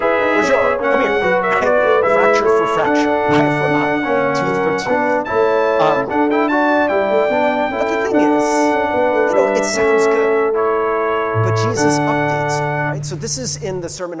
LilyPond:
<<
  \new Staff \with { instrumentName = "trumpet" } { \time 4/4 \tempo 4 = 148 e''2 fis''4. e''8 | d''4 e''4 cis''4 fis''4~ | fis''1~ | fis''4 a''2 fis''8 g''8 |
a''4 g''2. | fis''2. e''4~ | e''2 cis''2~ | cis''4 fis''2. | }
  \new Staff \with { instrumentName = "horn" } { \time 4/4 b'4 cis''2 b'8 ais'8 | b'2 a'2~ | a'2 cis''4 ais'4 | b'4 cis''2 a'4 |
d''2. a'4~ | a'2 b'2 | a'1~ | a'1 | }
  \new Staff \with { instrumentName = "trombone" } { \time 4/4 gis'2 cis'4 fis'4~ | fis'4 e'2 d'4~ | d'2 cis'2 | d'4 e'2 d'8 e'8 |
fis'4 e'4 d'4 e'4 | d'1 | cis'2 e'2~ | e'4 d'2. | }
  \new Staff \with { instrumentName = "tuba" } { \time 4/4 e'8 dis'8 cis'8 b8 ais8 gis8 fis4 | b8 a8 gis4 a4 d'4 | d4 d'4 ais4 fis4 | b4 a2 d'4~ |
d'4 g8 a8 b4 cis'4 | d'4. cis'8 b8 a8 g4 | a1 | a,4 d2. | }
>>